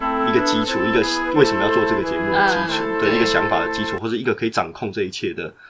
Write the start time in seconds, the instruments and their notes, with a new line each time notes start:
0.00 bassoon A3, clarinet C4, oboe E4, flute A4
0.32 bassoon B3, clarinet D4
0.66 bassoon C4, clarinet E4, oboe A4
1.00 bassoon B3, oboe G#4, flute B4
1.33 bassoon A3, oboe A4, flute C5
2.00 bassoon E3, oboe G#4, flute B4
2.66 bassoon A3, oboe A4, flute C5